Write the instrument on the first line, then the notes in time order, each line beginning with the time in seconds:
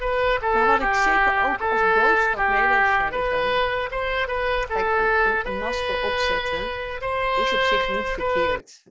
oboe
0.00 B4
0.41 A4
0.80 G4
1.60 A4
2.36 G4
3.11 B4
3.91 C5
4.27 B4
4.69 A4
5.44 B4
7.01 C5
8.19 B4